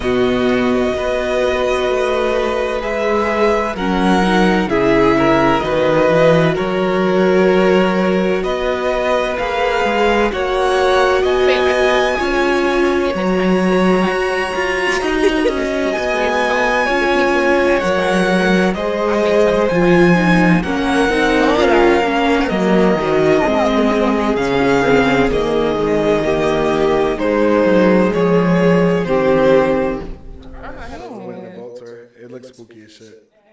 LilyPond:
<<
  \new Staff \with { instrumentName = "violin" } { \time 4/4 \tempo 4 = 64 dis''2. e''4 | fis''4 e''4 dis''4 cis''4~ | cis''4 dis''4 f''4 fis''4 | gis''2 ais''2~ |
ais''4 gis''2 fis''4 | dis''4 gis''4 fis''4 f''4 | dis''2 f''4 dis''4~ | dis''4 c''4 cis''4 c''4 | }
  \new Staff \with { instrumentName = "violin" } { \time 4/4 fis'4 b'2. | ais'4 gis'8 ais'8 b'4 ais'4~ | ais'4 b'2 cis''4 | dis''4 cis''2. |
dis''2 cis''2 | c''2 ais'2~ | ais'4 gis'2. | g'4 dis'4 gis'4 g'4 | }
  \new Staff \with { instrumentName = "viola" } { \time 4/4 b4 fis'2 gis'4 | cis'8 dis'8 e'4 fis'2~ | fis'2 gis'4 fis'4~ | fis'4 f'4 fis'2~ |
fis'2 f'4 ais'4 | gis'4 f'8 dis'8 cis'8 dis'8 f'8 cis'8 | ais8 fis'8 c'4 cis'8 c'8 ais8 gis8 | ais4 gis2 c'4 | }
  \new Staff \with { instrumentName = "cello" } { \time 4/4 b,4 b4 a4 gis4 | fis4 cis4 dis8 e8 fis4~ | fis4 b4 ais8 gis8 ais4 | b4 cis'4 fis4 fis'8 f'8 |
dis'8 cis'8 b4 cis'4 fis4 | gis4 f4 ais8 c'8 cis'8 ais8 | fis8 dis8 gis4 cis4 dis4~ | dis4 gis8 fis8 f4 dis4 | }
>>